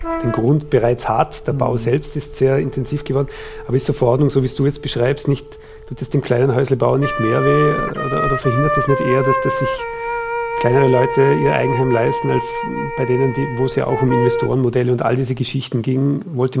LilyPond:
\new Staff \with { instrumentName = "flute" } { \time 4/4 \tempo 4 = 132 e'4 a'2.~ | a'1~ | a'1~ | a'2.~ a'8 d''8~ |
d''4. dis''4 d''4 c''8~ | c''4. ais'2~ ais'8~ | ais'1~ | ais'2~ ais'8 a'8 ais'4 | }